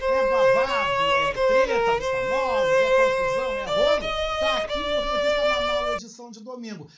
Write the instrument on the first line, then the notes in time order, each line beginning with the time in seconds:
violin
0.00 C5
0.67 C#5
1.35 C5
1.67 A#4
2.00 C5
3.66 D5
4.01 D#5
4.68 D5